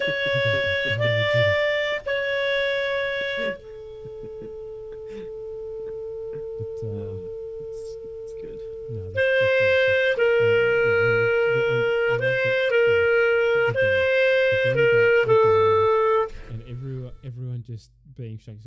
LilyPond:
\new Staff \with { instrumentName = "clarinet" } { \time 4/4 \tempo 4 = 118 cis''2 d''2 | cis''2. a'4~ | a'1~ | a'1~ |
a'2 c''2 | ais'1 | c''4 ais'2 c''4~ | c''4 ais'4 a'2 | }